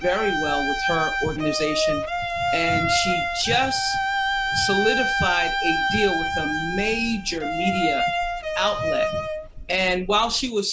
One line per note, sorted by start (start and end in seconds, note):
0.00 1.38 G5
1.39 2.07 D#5
2.07 3.43 F5
3.43 7.39 G5
7.40 8.42 F5
8.42 9.46 D#5